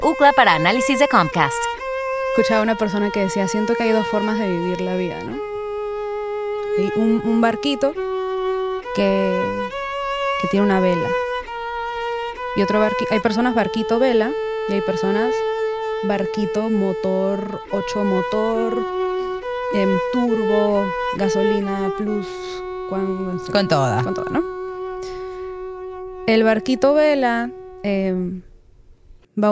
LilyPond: \new Staff \with { instrumentName = "violin" } { \time 4/4 \tempo 4 = 68 c''4. ais'8 c''4 ais'4~ | ais'2 gis'2~ | gis'4 fis'4 b'4 cis''4 | b'4 ais'4 b'4 a'4~ |
a'1 | b'4 fis'4 b'4 a'8 b'8 | a'8 g'8 fis'2.~ | fis'1 | }